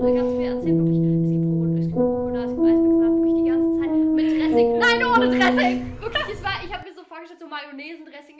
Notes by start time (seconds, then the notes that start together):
0.00 B3
0.62 E3
1.95 B3
2.57 E4
3.86 D#4
4.51 A#3
5.14 B3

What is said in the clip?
äh, ganz viel erzählen. Wirklich, es gibt, Ro es gibt Rucola, es gibt Eisbergsalat, wirklich die ganze Zeit mit Dressing. Nein, ohne Dressing! Wirklich, es war, ich habe mir so vorgestellt, so Mayonnaise-Dressing.